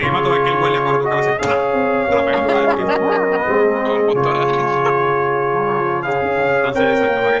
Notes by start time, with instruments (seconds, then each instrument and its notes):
0.00 tuba C#3, trombone F4, horn G#4, trumpet C#5
1.02 trombone F#4, trumpet D#5
1.38 tuba C#4, trombone G#4, horn C#5, trumpet F5
1.73 tuba C4
2.07 tuba A#3, trombone C#4
2.42 tuba G#3
2.75 tuba F#3, horn A#4, trumpet D#5
3.44 tuba G#3, trombone C4, horn G#4
4.13 tuba C#3, trombone F4, trumpet C#5
6.02 trombone G#4, horn C#5, trumpet F5
6.21 tuba C#4
6.73 tuba C4, trombone A#4, trumpet G5
7.07 tuba A#3